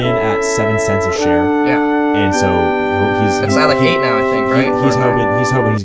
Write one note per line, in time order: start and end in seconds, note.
0.00 1.17 C#4
0.00 1.15 E4
0.00 2.31 A4
0.00 1.17 E5
1.17 3.47 D4
1.17 2.32 D4
1.17 2.32 F#5
2.31 3.47 B3
2.31 5.77 G4
2.31 3.47 G5
3.47 4.62 C4
3.47 4.62 E5
4.62 5.78 B3
4.62 5.77 D4
4.62 5.78 D5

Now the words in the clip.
in at seven cents a share Yeah. and so he he's It's he's- at like he- eight now, I think, he- right? he's Or nine? hoping he's hoping he's